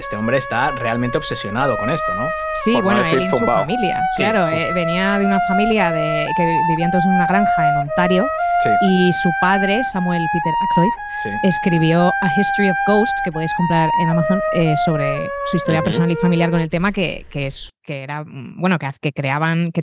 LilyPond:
\new Staff \with { instrumentName = "flute" } { \time 4/4 \tempo 4 = 115 cis''2. dis''4~ | dis''4 cis''4 e''4 fis''4 | e''2 f''4 e''4 | a''4 g''4 f''4 dis''4 |
f''4 g''2 gis''4 | ais''4 gis''2 g''4~ | g''4. gis''8 ais''4 dis''4 | f''8 dis''8 cis''4 c''8 ais'4. | }